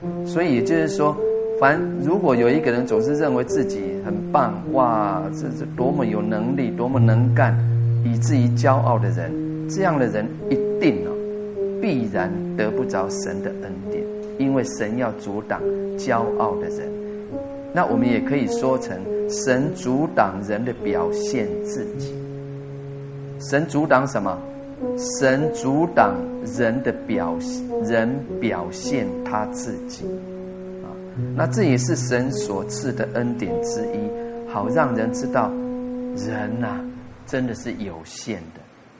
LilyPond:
\new Staff \with { instrumentName = "tuba" } { \time 4/4 \tempo 4 = 52 f8 g8 a8 f8 ais8 a8 g8 f8 | dis4 f4 ais,2 | dis4 gis4 g8 f8 g4 | gis4. g8 gis4 cis'8 c'8 |
ais8 gis8 fis4 gis4 cis4~ | cis4 cis'8 b8 ais8 b8 cis'8 b8 | ais8 fis8 b4 fis4 b,4 | gis4 ais4 b2 | }